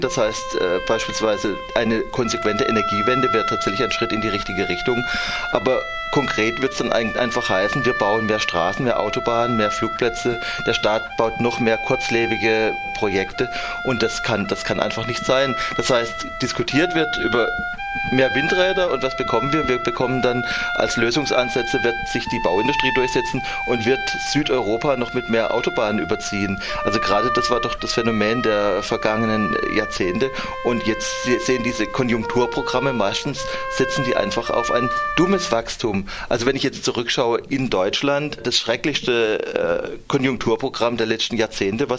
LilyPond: \new Staff \with { instrumentName = "oboe" } { \time 4/4 \tempo 4 = 54 c''2 e''2 | f''4 e''4 d''2 | e''4 f''4 g''2 | f''4 e''2 f''4 |
g''4 e''4 f''4 g''4 | a''4 g''4 f''2 | d''4 dis''4 d''4 c''4~ | c''4 ais'4 c''4 d''4 | }